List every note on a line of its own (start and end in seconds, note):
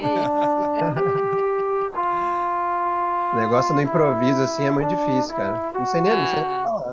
0.00 0.95 D4
0.95 1.90 G4
1.95 3.84 F4
3.84 4.79 E4
4.81 5.28 D4
5.28 5.74 E4
5.74 6.69 F#4